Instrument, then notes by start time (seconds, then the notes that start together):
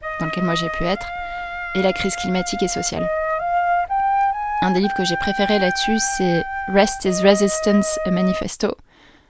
flute
0.01 D#5
0.94 F5
2.94 D#5
3.39 F5
3.88 G5
4.32 G#5
4.81 G5
7.03 D#5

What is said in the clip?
dans lequel moi j'ai pu être, et la crise climatique et sociale. Un des livres que j'ai préféré là-dessus, c'est Rest is Resistance, a Manifesto.